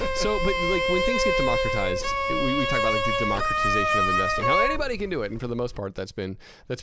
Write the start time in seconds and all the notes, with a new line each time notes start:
0.00 C5
2.03 C#5
3.39 D#5
4.42 C#5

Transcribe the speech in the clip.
So, but like when things get democratized, it, we, we talk about like the democratization of investing, how anybody can do it, and for the most part, that's been that's